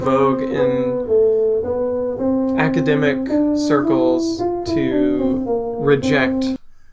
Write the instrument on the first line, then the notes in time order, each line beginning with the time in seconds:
tuba
0.00 C4
0.56 B3
1.07 A3
1.63 B3
2.18 C4
3.29 D4
3.83 E4
4.39 F4
4.66 E4
4.91 D4
5.18 C4
5.46 A#3
6.01 C4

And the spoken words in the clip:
vogue in academic circles to reject